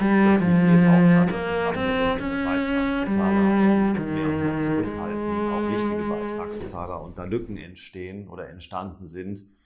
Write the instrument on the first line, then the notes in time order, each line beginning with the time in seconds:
cello
0.00 G3
0.40 F3
1.30 A#3
1.74 C4
2.19 C#4
3.06 G3
3.97 D#3
4.83 G#3